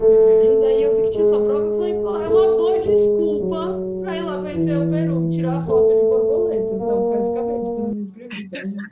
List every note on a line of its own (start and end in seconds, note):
0.00 1.13 A3
1.13 2.26 G#3
2.26 2.83 A3
2.85 3.40 G#3
3.40 4.52 F#3
4.52 5.66 E3
5.67 6.79 A3
6.79 7.92 A#3